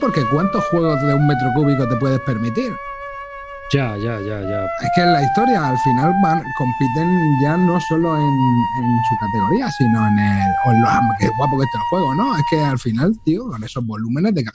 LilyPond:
\new Staff \with { instrumentName = "flute" } { \time 4/4 \tempo 4 = 150 cis''4 d''4 e''4 fis''4 | e''8 d''8 cis''2.~ | cis''2. e''4 | f''4 g''4 a''4 g''4 |
a''1 | ais''2 a''4 ais''4 | gis''2 g''2 | a''4 ais''2. | }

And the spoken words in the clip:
Porque ¿cuántos juegos de un metro cúbico te puedes permitir? Ya, ya, ya, ya. Es que en la historia al final van, compiten ya no solo en, su categoría, sino en el. O en lo, qué guapo que está el juego, ¿no? Es que al final, tío, con esos volúmenes de.